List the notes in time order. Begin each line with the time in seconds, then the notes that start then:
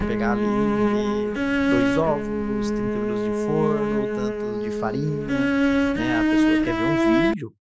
0.00 G#3
1.35 C#4
2.05 G#3
5.28 C#4
5.95 D#4
6.65 E4